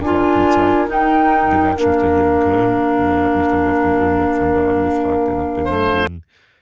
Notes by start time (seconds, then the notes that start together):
0.00 D4 F4 A#4 G#5
0.87 D#4 G5
1.76 A#3 D4 F5
5.64 A3 C5